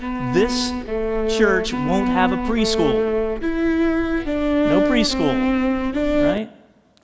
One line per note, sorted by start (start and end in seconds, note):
0.00 0.85 B3
0.87 1.71 A3
1.71 2.55 B3
2.56 3.40 A3
3.41 4.25 E4
4.25 5.09 D4
5.09 5.93 C4
5.93 6.35 D4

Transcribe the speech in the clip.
this church won't have a preschool. No preschool, right?